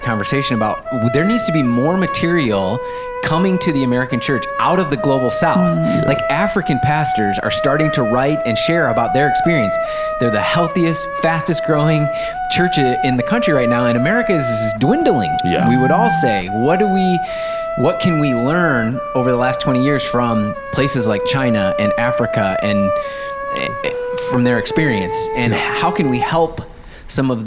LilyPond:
\new Staff \with { instrumentName = "flute" } { \time 4/4 \tempo 4 = 73 cis''4 e''4 cis''4 b'4~ | b'4 cis''4 dis''4 e''4 | fis''4 dis''4 e''4 fis''8 e''8 | dis''4 cis''4 e''4 fis''4 |
d''4 e''4 fis''4 g''4 | fis''4 e''2 d''4~ | d''4 cis''8 b'8 d''4 e''8 d''8 | cis''4 b'4 a'4 gis'4 | }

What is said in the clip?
conversation about there needs to be more material coming to the American church out of the global South. Mm. Like African pastors are starting to write and share about their experience. They're the healthiest, fastest growing church in the country right now, and America is dwindling. Yeah. we would all say, what do we? What can we learn over the last 20 years from places like China and Africa and eh, eh, from their experience and how can we help some of